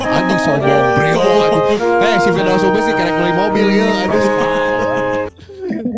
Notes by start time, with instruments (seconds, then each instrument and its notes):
0.00 double bass C4, saxophone D#4 D#5, clarinet G#5
0.58 double bass A#3, saxophone G4 D5, clarinet G5
1.17 double bass G#3, saxophone G#4 C5, clarinet D#5
1.77 double bass A#3, saxophone F4 A#4, clarinet F5
2.34 double bass D#3, saxophone D#4, clarinet G5
2.97 double bass D#4
3.50 double bass G3, clarinet A#5
4.10 double bass G#3, saxophone C5, clarinet G#5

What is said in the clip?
anjing sombong, brio anjing. Eh, si Firdaus Ubes sih kerek beli mobil ya, anjing. Vespa anjing.